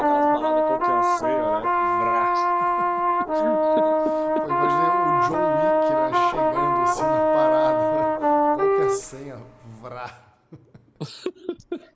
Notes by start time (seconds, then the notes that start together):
0.00 D4
0.40 D#4
0.80 F4
1.21 D#4
1.63 F4
3.27 D#4
4.49 F4
5.32 D#4
6.12 F4
6.35 D#4
6.54 F4
6.99 D#4
8.20 D4
8.58 G4